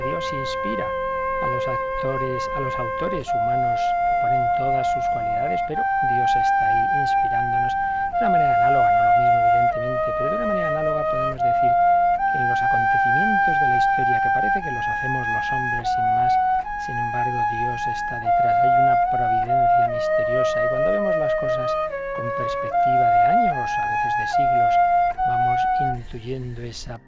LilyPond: \new Staff \with { instrumentName = "flute" } { \time 4/4 \tempo 4 = 74 c''1 | f''2. g''4~ | g''2 f''2 | dis''2 f''4 g''4~ |
g''2 gis''4. fis''8~ | fis''8 gis''2 f''4 fis''8 | f''8 dis''2~ dis''8 cis''4 | f''4 gis''4 f''4 fis''4 | }